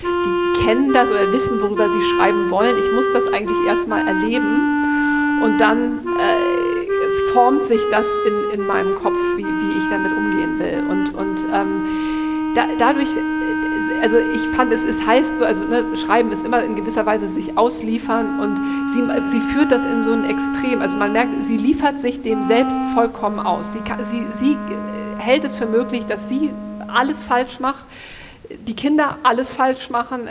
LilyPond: \new Staff \with { instrumentName = "clarinet" } { \time 4/4 \tempo 4 = 70 f'4 g'4 f'4 g'4 | f'8 dis'8 d'2 f'4 | g'4 gis'4 g'8 f'8 dis'4~ | dis'8 d'8 dis'2.~ |
dis'1~ | dis'4 cis'2.~ | cis'2 c'4 gis4~ | gis1 | }